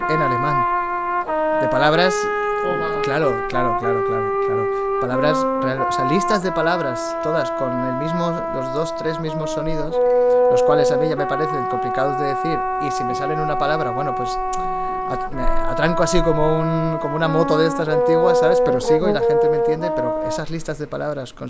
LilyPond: \new Staff \with { instrumentName = "trombone" } { \time 4/4 \tempo 4 = 94 f'2 dis'4 gis'4~ | gis'4 g'8 f'8 g'2 | c'4 f'4 e'2~ | e'2~ e'8 dis'4 b8~ |
b4. fis'2~ fis'8~ | fis'1 | e'2. cis'4 | b4. ais16 gis16 ais4 dis'4 | }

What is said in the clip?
en alemán. De palabras Oh. Claro, claro, claro, claro, claro. Palabras, real- o sea, listas de palabras, todas con el mismo, los dos, tres mismos sonidos, los cuales a mí ya me parecen complicados de decir, y si me salen una palabra, bueno, pues atranco así como, un, como una moto de estas antiguas, ¿sabes? Pero sigo y la gente me entiende, pero esas listas de palabras con